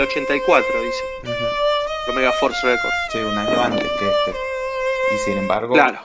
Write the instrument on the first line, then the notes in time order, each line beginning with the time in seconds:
violin
0.00 C5
1.25 D5
1.87 D#5
2.50 F5
3.08 D#5
3.70 D5
4.32 C5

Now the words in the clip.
84, dice. Omega Force Record. Sí, un año antes que este. Y sin embargo,